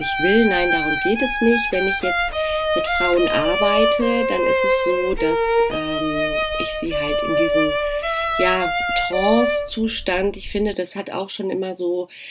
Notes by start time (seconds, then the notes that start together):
0.00 G5
1.14 G#5
1.72 G5
2.02 F5
2.32 D#5
2.86 F5
3.16 D#5
3.44 D5
4.00 C5
5.17 A#4
5.70 D#5
6.90 D5
8.02 E5
8.59 F5
9.12 D5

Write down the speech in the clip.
ich will. Nein, darum geht es nicht. Wenn ich jetzt mit Frauen arbeite, dann ist es so, dass ähm, ich sie halt in diesen ja, Trance-Zustand, ich finde, das hat auch schon immer so,